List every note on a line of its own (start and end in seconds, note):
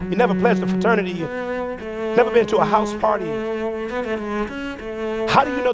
0.00 1.18 F#3
1.18 1.78 B3
1.79 2.39 A3
2.40 3.00 G#3
3.02 3.89 A3
3.89 4.04 B3
4.04 4.18 A3
4.18 4.48 G#3
4.48 4.78 C#4
4.79 5.39 A3
5.42 5.68 B3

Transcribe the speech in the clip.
you never pledged a fraternity. You never been to a house party. How do you know